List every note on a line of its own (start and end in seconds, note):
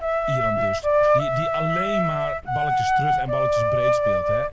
0.00 0.82 E5
0.83 1.19 D5
1.19 2.41 E5
2.45 3.26 F#5
3.27 4.50 D5